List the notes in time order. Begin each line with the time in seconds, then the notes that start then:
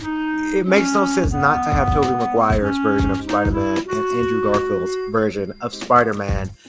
0.00 D#4
0.65 C#4
1.29 B3
2.60 C#4
3.24 D#4
3.51 E4
3.85 F#4